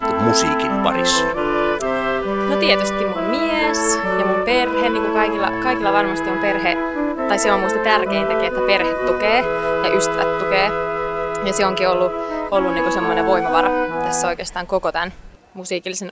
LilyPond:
<<
  \new Staff \with { instrumentName = "flute" } { \time 4/4 \tempo 4 = 134 a'2 c''4 d''4 | e''4 d''2 e''4 | cis''4 d''4 b'4 cis''4~ | cis''4 b'2. |
e''4 c''4 e''4 dis''4~ | dis''4 e''2.~ | e''1 | gis''4 fis''2 gis''4 | }
  \new Staff \with { instrumentName = "oboe" } { \time 4/4 e'2 a'4 b'4 | c''4 b'2. | a'2 b'4. a'16 gis'16 | a'4 gis'2. |
a'2 b'2~ | b'1~ | b'1 | cis''2 b'2 | }
  \new Staff \with { instrumentName = "clarinet" } { \time 4/4 c'2. f'4 | g'2. e'4~ | e'4 fis'4 e'2~ | e'1~ |
e'4. fis'8 g'4 fis'8 e'8 | fis'8 a'8 gis'2.~ | gis'1 | e'2 dis'4 b4 | }
  \new Staff \with { instrumentName = "bassoon" } { \time 4/4 a4. g8 f8 e8 d4 | c4 g2 gis4 | a4 fis4 gis4 a4 | a,4 e2 e'8 d'8 |
c'8 b8 a4 g8 a8 b4 | b,4 e2.~ | e2. e'8 dis'8 | cis'8 b8 a4 b4 e4 | }
>>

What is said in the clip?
musiikin parissa? No tietysti mun mies ja mun perhe, niin kuin kaikilla, kaikilla varmasti on perhe, tai se on muista tärkeintäkin, että perhe tukee ja ystävät tukee. Ja se onkin ollut, ollut niin semmoinen voimavara tässä oikeastaan koko tämän musiikillisen